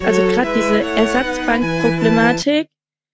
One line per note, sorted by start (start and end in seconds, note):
0.00 0.41 F#3
0.00 0.40 F#4
0.00 0.43 A4
0.00 0.40 C#5
0.40 0.79 G#3
0.40 1.20 E4
0.40 0.81 B4
0.40 0.81 E5
0.79 1.19 A3
0.79 1.21 C#5
0.79 1.60 F#5
1.20 1.60 B3
1.20 1.60 D#4
1.20 2.42 B4
1.60 2.41 E3
1.60 2.42 E4
1.60 2.00 G#5
2.00 2.40 A5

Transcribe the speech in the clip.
Also gerade diese Ersatzbankproblematik